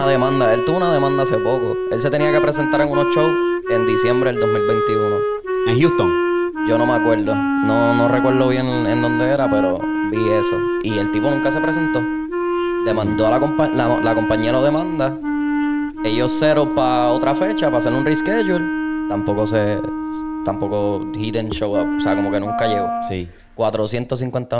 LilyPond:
\new Staff \with { instrumentName = "clarinet" } { \time 4/4 \tempo 4 = 83 fis'2. f'8 dis'8 | f'4 fis'4 gis'4. fis'8 | f'4 dis'4 cis'2 | dis'4 cis'8 dis'8 f'4 dis'4~ |
dis'4 f'4 dis'2~ | dis'4 d'4 dis'2~ | dis'1~ | dis'2 d'4 ais4 | }